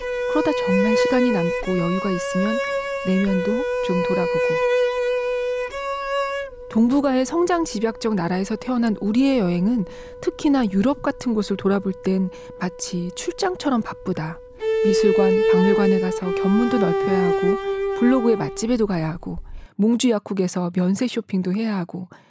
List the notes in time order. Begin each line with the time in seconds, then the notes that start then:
0.00 B4
1.64 C#5
3.26 B4
5.71 C#5
6.47 B4
14.60 A4
16.22 G4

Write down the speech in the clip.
그러다 정말 시간이 남고 여유가 있으면 내면도 좀 돌아보고, 동북아의 성장 집약적 나라에서 태어난 우리의 여행은 특히나 유럽 같은 곳을 돌아볼 땐 마치 출장처럼 바쁘다. 미술관, 박물관에 가서 견문도 넓혀야 하고 블로그에 맛집에도 가야 하고 몽주 약국에서 면세 쇼핑도 해야 하고